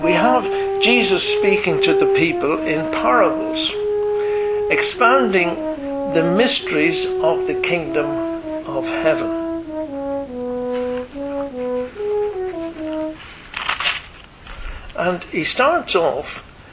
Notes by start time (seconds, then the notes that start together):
0.00 D#4
0.39 G4
1.22 G#4
1.64 G4
2.28 F4
2.45 D#4
3.69 G#4
4.94 F#4
5.36 E4
5.55 D#4
5.75 C#4
6.60 F#4
7.81 E4
8.41 D#4
8.63 E4
9.64 D#4
9.85 C#4
10.26 B3
11.12 C#4
11.50 B3
11.95 G#4
12.32 F#4
12.51 E4
12.75 D#4